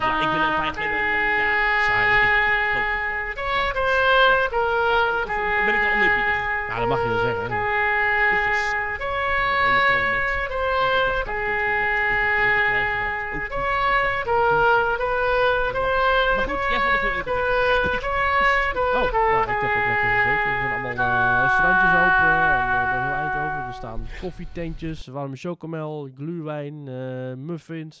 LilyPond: \new Staff \with { instrumentName = "oboe" } { \time 4/4 \tempo 4 = 80 dis'4 gis'2.~ | gis'8 cis''8 c''4 ais'4 gis'4~ | gis'4 ais'4 gis'2 | cis''2 c''4 gis'4~ |
gis'2 cis''4 ais'4 | b'4 c''4 cis''4 b'4 | cis''4 b'8 a'8 gis'2 | fis'1 | }